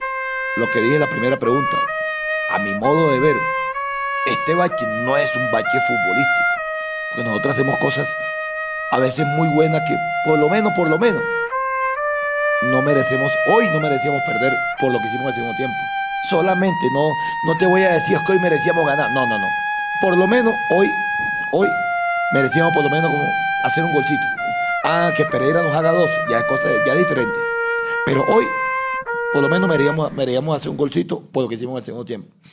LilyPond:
\new Staff \with { instrumentName = "trumpet" } { \time 4/4 \tempo 4 = 64 c''4. cis''8 dis''4 c''4 | cis''4 dis''4 f''4 dis''4~ | dis''4.~ dis''16 f''2 ais'16~ | ais'16 c''8 d''4 dis''4 f''4 g''16~ |
g''4.~ g''16 ais''4 gis''4~ gis''16~ | gis''2. f''4 | g''2 f''8 dis''8 d''8 dis''8 | d''4 ais'4 c''4 ais'4 | }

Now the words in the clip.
lo que dije en la primera pregunta, a mi modo de ver, este bache no es un bache futbolístico. Porque nosotros hacemos cosas a veces muy buenas que por lo menos, por lo menos, no merecemos, hoy no merecíamos perder por lo que hicimos en el segundo tiempo. Solamente, no, no te voy a decir que hoy merecíamos ganar. No, no, no. Por lo menos hoy Hoy merecíamos por lo menos como hacer un golcito. Ah, que Pereira nos haga dos, ya es cosa ya diferente. Pero hoy, por lo menos merecíamos, hacer un golcito por lo que hicimos en el segundo tiempo.